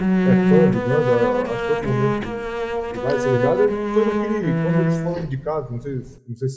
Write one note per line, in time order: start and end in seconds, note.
0.00 0.73 F#3
0.73 1.45 B3
1.45 1.82 A#3
1.85 2.22 G#3
2.24 2.95 A#3
2.95 3.68 B3
3.68 4.42 G#3
4.42 5.16 E3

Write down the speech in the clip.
é fã do Guns, acho que outro momento que, que vale ser lembrado foi naquele, quando eles foram indicados, não sei, não sei se